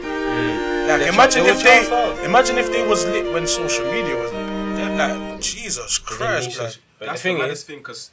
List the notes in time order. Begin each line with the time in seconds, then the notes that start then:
0.00 D#4 G4 A#4 G5
0.53 D4 F4
1.08 C4 D#4 D#5
1.65 A#3 D5
2.14 A3 F4 C5 F5
2.71 D#5
3.24 A#3 A#4 D5
4.31 G3 D#4 D#5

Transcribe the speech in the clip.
Mm. Like They're imagine child- if they were they, child stars. imagine if they was lit when social media was a part. They're Like Jesus Christ, need like, But that's the thing the is, maddest thing because